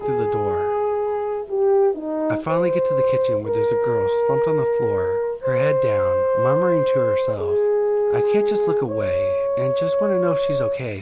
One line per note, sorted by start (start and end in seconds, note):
0.00 1.48 G#4
1.48 1.94 G4
1.94 2.43 D#4
2.47 3.45 C5
3.45 5.41 A#4
5.41 7.37 C5
7.37 8.85 G#4
8.87 10.81 C#5